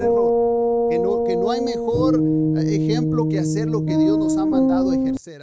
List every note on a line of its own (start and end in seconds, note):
0.00 1.94 A#3
1.94 3.87 D#3
3.87 4.51 D#4
4.51 5.15 C4